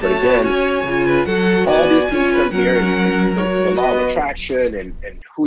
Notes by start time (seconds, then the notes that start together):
0.00 A3 F#4 C#5 A5
0.22 B3
0.43 C#4 G#5
0.83 C#3 F4
1.06 B4
1.25 F#3 F#4 A4 F#5
1.64 B3 D5 G#5
2.10 C#4 F4 C#5
2.32 B4
2.50 F#3 C#4 A#4 F#5
3.36 F#4 C#5
3.76 B3 B4 D#5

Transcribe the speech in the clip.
But again, all these things come here and, and the, the law of attraction and, and who